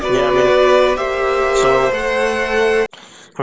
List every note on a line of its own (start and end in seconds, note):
0.00 0.97 B3
0.00 0.95 F#4
0.00 0.97 B4
0.00 0.95 D5
0.95 1.91 A#3
0.95 1.91 G4
0.95 2.86 C5
0.95 1.92 E5
1.91 2.86 A3
1.91 2.86 A4
1.91 2.86 F#5